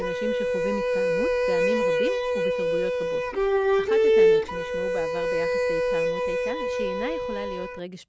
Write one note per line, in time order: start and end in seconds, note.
0.00 3.33 B4
3.34 3.87 G4
3.87 4.42 A4
4.47 7.79 B4